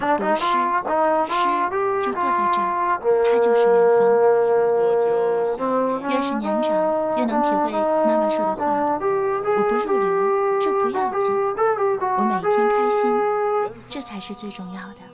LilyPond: \new Staff \with { instrumentName = "trombone" } { \time 4/4 \tempo 4 = 140 d'8 dis'8 f'4 dis'4 f'4 | g'4 f'2 ais4~ | ais1~ | ais4 c'4 cis'4 dis'4~ |
dis'4 d'4 dis'2 | d'4 g'4 gis'4 g'4~ | g'4. fis'8 g'4 a'8 g'8 | fis'4 gis'2. | }